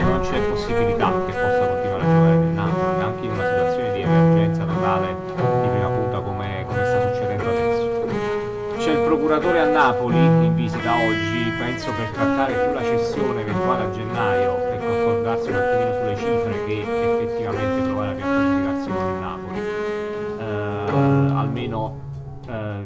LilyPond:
\new Staff \with { instrumentName = "double bass" } { \time 4/4 \tempo 4 = 89 fis8 gis8 ais8 fis8 b4 e4 | fis4 b4 e4 fis4 | b,2 b4 ais4 | gis4 ais4 b4 e4 |
e'4. dis'8 cis'8 b8 ais8 gis8 | fis4 b4 ais4 b4 | ais8 gis8 ais4 c'4 cis'4 | fis4 gis2 cis4 | }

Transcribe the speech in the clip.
non c'è possibilità che possa continuare a giocare nel Napoli, anche in una situazione di emergenza totale di prima punta come, come sta succedendo adesso. C'è il procuratore a Napoli in visita oggi, penso per trattare più la cessione eventuale a gennaio, ecco, accordarsi un attimino sulle cifre che effettivamente provare a riappacificarsi con il Napoli, eh, almeno eh,